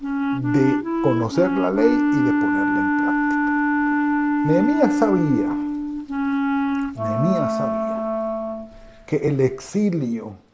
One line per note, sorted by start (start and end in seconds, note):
0.00 0.40 C#4
0.40 0.81 D4
0.81 1.25 E4
1.30 1.71 C#4
1.71 6.06 D4
6.06 6.93 C#4
6.94 8.68 A3